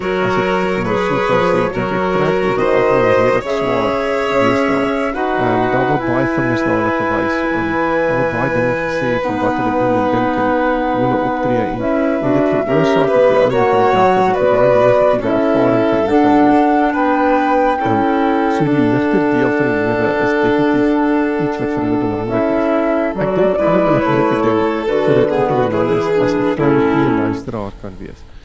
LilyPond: <<
  \new Staff \with { instrumentName = "flute" } { \time 4/4 \tempo 4 = 70 cis''2. dis''4 | e''2 fis''4 gis''4~ | gis''2~ gis''8. fis''4~ fis''16~ | fis''4.~ fis''16 e''2 fis''16~ |
fis''8. d''4 e''4 fis''4 g''16~ | g''4.~ g''16 fis''2~ fis''16~ | fis''2 e''4 d''4 | cis''4 b'2 a'4 | }
  \new Staff \with { instrumentName = "violin" } { \time 4/4 ais'4 b'4 ais'4 c''4 | cis''2 b'2~ | b'1~ | b'2~ b'8. ais'8 b'8 cis''16~ |
cis''8. b'4 a'2 b'16~ | b'8. a'2.~ a'16~ | a'2.~ a'8 b'8~ | b'8 a'4 gis'16 fis'16 gis'4 e'4 | }
  \new Staff \with { instrumentName = "clarinet" } { \time 4/4 fis'4 gis'4 fis'2 | gis'2 fis'4 e'4~ | e'2~ e'8. dis'4~ dis'16~ | dis'4.~ dis'16 e'8 fis'8 g'4 fis'16~ |
fis'4.~ fis'16 e'4 d'4~ d'16~ | d'8. e'4 d'2~ d'16~ | d'2 e'4 fis'8 e'8~ | e'4 fis'8 b8 e'8 d'8 cis'4 | }
  \new Staff \with { instrumentName = "bassoon" } { \time 4/4 fis4. f8 fis4 dis4 | cis4 cis'4 dis'4 e'4~ | e'8. e2 b4~ b16~ | b4.~ b16 cis'8 d'8 cis'8 b8 ais16~ |
ais16 fis8 b4 cis'4 d'4 b16~ | b8. cis'4 d'2~ d'16~ | d'2 cis'4 fis8 gis8 | a4 d4 e4 a,4 | }
>>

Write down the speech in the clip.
as ek nou so kan sê, dink ek trek oor die algemeen redelik swaar deesdae. Ehm um, daar word baie vingers na hulle gewys en daar word baie dinge gesê van wat hulle doen en dink en hoe hulle optree en en dit veroorsaak op die ou ende van die dag dat dit 'n baie negatiewe ervaring vir hulle kan wees. Ehm um, so die ligter deel van die lewe is definitief iets wat vir hulle belangrik is. Ek dink 'n ander belangrike ding vir vir 'n man is as 'n vrou 'n goeie luisteraar kan wees.